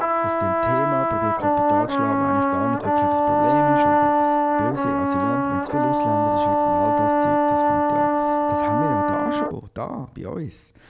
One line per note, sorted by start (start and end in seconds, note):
0.00 1.41 E4
1.41 1.87 D4
1.87 2.83 C#4
2.83 4.74 D4
4.74 5.69 C#4
5.70 9.51 D4